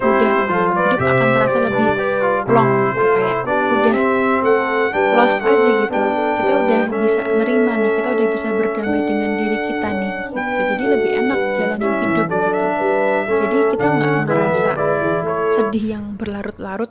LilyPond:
<<
  \new Staff \with { instrumentName = "trumpet" } { \time 4/4 \tempo 4 = 122 c''4. d''8 e''4 d''4~ | d''4 c''2 d''4 | e''4 fis''4 g''4 fis''4 | g''2 e''2~ |
e''2 fis''2~ | fis''4 g''4 fis''2 | e''4 d''8 e''2~ e''8 | fis''4 e''4 d''4 cis''4 | }
  \new Staff \with { instrumentName = "horn" } { \time 4/4 g'4 a'8 b'8 c''4. b'16 a'16 | b'4 g'4 a'4 g'4~ | g'4 a'4 b'4 a'4 | g'8 a'8 b'4 a'2~ |
a'1~ | a'4 b'4 fis'4 b'4 | e'4 a'4 b'4 a'4~ | a'4 gis'8 a'8 b'8 gis'8 a'4 | }
  \new Staff \with { instrumentName = "trombone" } { \time 4/4 e'4 f'4 g'4. d'8 | g'8 f'8 e'4 f'8 e'8 d'4 | c'2 d'4 c'4 | d'2 cis'2~ |
cis'2 d'2~ | d'1 | cis'4 d'2 cis'4 | d'8 cis'8 b4 e'2 | }
  \new Staff \with { instrumentName = "tuba" } { \time 4/4 c'4 f4 c4 g4~ | g4 c4 a4 b4 | c'4 a4 g4 a4 | b4 g4 a2~ |
a2 d'2 | cis'4 b4 a4 g8 fis8 | g8 e8 fis4 g4 a4 | d4 e8 fis8 gis8 e8 a4 | }
>>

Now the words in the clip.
mudah teman-teman. Hidup akan terasa lebih plong gitu, kayak udah lost aja gitu. Kita udah bisa nerima nih kita udah bisa berdamai dengan diri kita nih gitu. Jadi lebih enak jalanin hidup gitu. Jadi kita nggak ngerasa sedih yang berlarut-larut